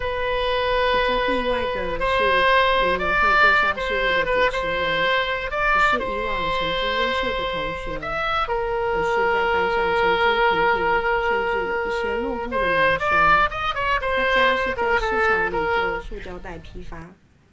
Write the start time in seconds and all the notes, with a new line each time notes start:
0.00 B4
1.99 C5
2.99 D5
3.76 C5
4.25 B4
4.52 C5
5.50 D5
5.99 C5
8.01 E5
8.47 A#4
12.51 C5
12.99 D5
13.50 D#5
13.75 C#5
14.01 C5
14.77 A#4
15.00 A4
15.52 A#4